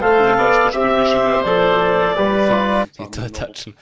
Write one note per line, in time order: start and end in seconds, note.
0.00 0.36 A3
0.00 0.72 A4
0.00 0.36 C5
0.00 0.72 F5
0.36 0.72 B3
0.36 0.71 D5
0.71 1.44 C4
0.71 1.44 G4
0.71 1.07 E5
0.71 1.43 E5
1.10 2.15 C5
1.43 2.15 F3
1.43 2.15 A4
1.43 2.85 D5
2.15 2.85 G3
2.15 2.50 G4
2.15 2.85 B4
2.50 2.85 F4